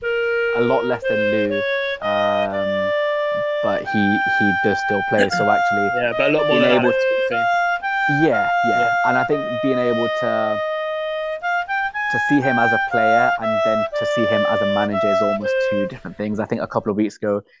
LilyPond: \new Staff \with { instrumentName = "clarinet" } { \time 4/4 \tempo 4 = 121 ais'2 c''4 cis''4 | dis''4 d''2~ d''8. g''16~ | g''2~ g''8. f''4~ f''16~ | f''16 dis''8 d''4 c''4 f''4 g''16~ |
g''8. f''2 dis''4~ dis''16~ | dis''2. f''8 g''8 | gis''4 g''4 f''4 e''4 | d''2 e''4 c''4 | }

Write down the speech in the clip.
a lot less than Lou, um, but he he does still play. So actually, yeah, but a lot more than able, sort of thing. Yeah, yeah, yeah, and I think being able to to see him as a player and then to see him as a manager is almost two different things. I think a couple of weeks ago